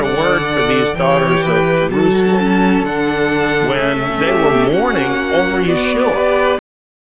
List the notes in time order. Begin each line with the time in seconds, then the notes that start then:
0.00 D3 A4 D5 F#5
0.94 E3 G4 C#5 G5
1.43 B4
1.89 F#3 F#4 A4 A5
2.39 C#4
2.82 D3 D4 F#5
3.75 A3 C#4 E5
4.24 G4
4.70 A#3 F#4 F#5
5.65 B3 D5
6.12 G4 B4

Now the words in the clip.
a word for these daughters of Jerusalem when they were mourning over Yeshua.